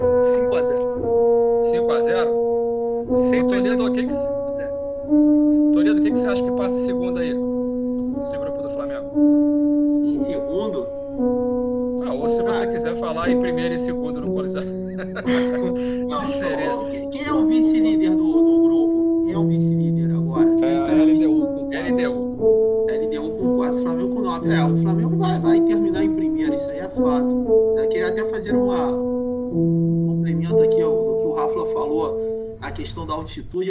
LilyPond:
\new Staff \with { instrumentName = "tuba" } { \time 4/4 \tempo 4 = 59 b4 ais2 b4 | cis'4 d'4 b2 | cis'4 d'4 cis'4 b4 | ais4 b4 fis4 b4 |
cis'4 dis'4 e'4 e4 | e'8 dis'8 cis'8 b8 a4 b4 | e4 e'8 dis'8 cis'8 b8 a4 | b4 e4 a2 | }